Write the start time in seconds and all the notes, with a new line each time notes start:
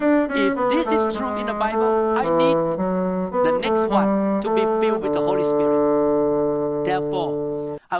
0.00 D4
0.28 C#4
0.55 B3
0.85 A3
1.13 G#3
1.69 A3
2.21 E3
2.76 F#3
3.30 B3
3.63 A3
3.88 G3
4.44 A3
5.00 D3